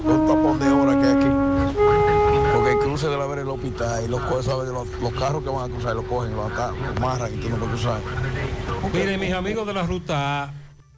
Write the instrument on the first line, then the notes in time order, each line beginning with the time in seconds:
saxophone
0.00 D#4
0.57 C#4
1.74 G#4
2.87 F#4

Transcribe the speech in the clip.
Un tapón de hora que hay aquí. Porque el cruce de la ver el hospital y los, los, los carros que van a cruzar los cogen, los amarran y tú no puedes cruzar. Miren, mis amigos de la ruta A